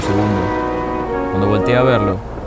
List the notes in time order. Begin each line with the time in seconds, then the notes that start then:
0.00 B3 D#4 F#4 B4
1.06 A#3 C#4 C#5
1.60 D#5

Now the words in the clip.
segundo. Cuando volteé a verlo,